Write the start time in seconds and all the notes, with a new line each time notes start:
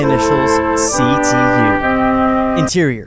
0.00 A3 E4 A4 C5
0.87 B3 G4 D5
0.94 D4
1.80 C4 D#5